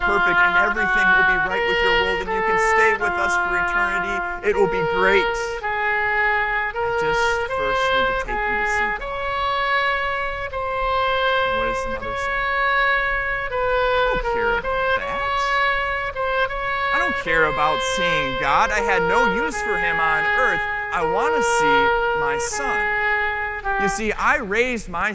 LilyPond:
\new Staff \with { instrumentName = "oboe" } { \time 4/4 \tempo 4 = 80 f'4 fis'4 ais'4 a'4 | f'2 ais'4. gis'8~ | gis'4 ais'4 c''4 gis'4 | cis''2 c''2 |
cis''2 b'4 ais'8 c''8 | cis''4. c''8 cis''4 c''4~ | c''4 ais'4 gis'2 | ais'2 gis'4. g'8 | }